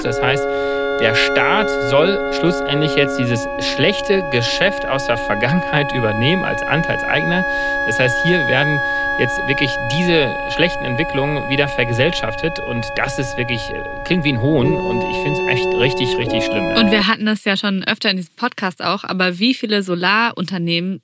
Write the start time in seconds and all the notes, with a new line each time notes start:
0.00 C#4 G#4 C#5 F5
3.27 F4 G#5
14.60 F#3 F#4 A5
16.25 C#4 E4 G#5